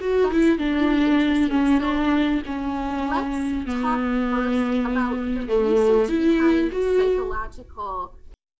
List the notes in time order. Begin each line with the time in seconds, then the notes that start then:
0.00 F#4
0.31 E4
0.58 D4
1.50 C#4
1.81 D4
2.46 C#4
3.65 B3
5.48 A3
6.08 E4
6.71 F#4